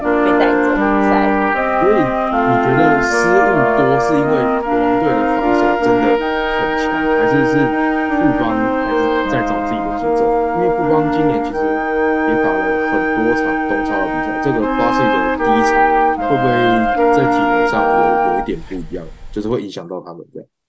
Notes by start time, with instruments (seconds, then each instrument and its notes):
0.00 bassoon A#3, clarinet D4, oboe F4, flute D5
0.39 flute C5
0.74 bassoon G3, oboe G4, flute A#4
1.52 bassoon C4, clarinet C4, flute D#5
2.31 bassoon A3, oboe F4, flute F5
3.09 clarinet A#3, bassoon A#3, flute D5
3.50 clarinet A3
3.83 clarinet A#3
4.22 clarinet C4, flute D#5
4.61 clarinet D4, oboe A#4, flute F5
5.03 bassoon C4, clarinet D#4
5.39 bassoon D4, clarinet F4
5.78 bassoon A#3, clarinet D4
6.17 bassoon D#4, clarinet D#4, flute G5
6.91 bassoon D#3
7.71 bassoon D#4
8.08 bassoon D4
8.47 bassoon C4, oboe C5
8.89 bassoon A#3
9.24 bassoon G#3, flute F5
9.99 bassoon A#3, oboe A#4
10.77 clarinet D4
11.52 bassoon D#3, clarinet D#4, flute G5
13.85 bassoon D#4
14.61 bassoon C4, oboe C5, flute G#5
15.37 bassoon A#3, oboe G4, flute G5
16.16 bassoon G#3, oboe C5, flute F5
16.93 bassoon A#3, clarinet D4, oboe A#4
17.69 bassoon D#3, clarinet A#3, flute G5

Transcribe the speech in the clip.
被带走比赛。所以你觉得失误多是因为国王队的防守真的很强，还是是富邦还是在找自己的节奏？因为富邦今年其实 也打了很多场东超的比赛，这个 Plus 的第一场。会不会在体能上有有一点不一样，就是会影响到他们这样？